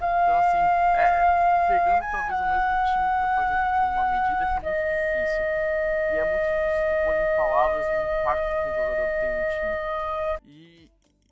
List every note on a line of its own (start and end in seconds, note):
0.00 2.00 F5
2.00 2.29 G#5
2.29 4.60 F#5
4.62 10.38 D#5